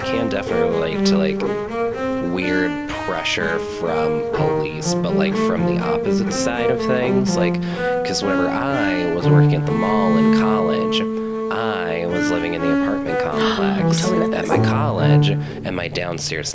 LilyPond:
\new Staff \with { instrumentName = "double bass" } { \time 4/4 \tempo 4 = 124 c'4 ais8 gis8 g4 gis8 ais8 | c'4 d'4 dis'4 gis4 | ais4 dis4 f8 g8 a8 f8 | ais8 g8 c'8 ais8 a8 g8 f4 |
b4 cis'4 d'4 d4 | a1~ | a4 d'4 cis'4 b8 a8 | g8 e8 a4 a,4 d4 | }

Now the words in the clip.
can definitely relate to like weird pressure from police, but like from the opposite side of things. Like, because whenever I was working at the mall in college, I was living in the apartment complex You told me about at my college, and my downstairs